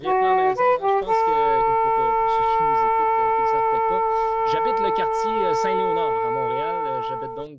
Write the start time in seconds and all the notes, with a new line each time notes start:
0.03 F#4
0.55 B4
0.78 G4
1.06 A4